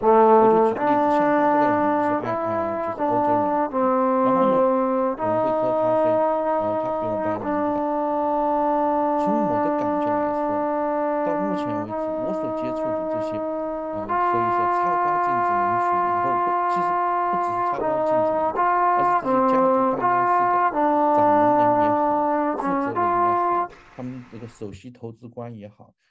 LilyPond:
\new Staff \with { instrumentName = "trombone" } { \time 4/4 \tempo 4 = 81 a4 d'2 e'4 | d'4 c'2 dis'4~ | dis'2 d'2~ | d'1 |
dis'2. f'4~ | f'1 | dis'4 f'4 c'4 f'4 | d'2~ d'8 cis'8 f'4 | }